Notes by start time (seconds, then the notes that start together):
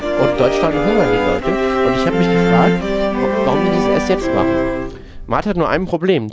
0.00 A#3 D4 F4 D5
0.34 G4 D#5
0.71 B3 G#4 F5
1.39 C4 G4 E5
2.09 F3 A4 F5
2.80 G3 G4 D5
3.11 B3 C5
3.32 A3
3.51 B3 D5
4.20 C3 E4 C5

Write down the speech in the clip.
Und in Deutschland hungern die Leute. Und ich habe mich gefragt, wa- warum die das erst jetzt machen. Man hat nur ein Problem.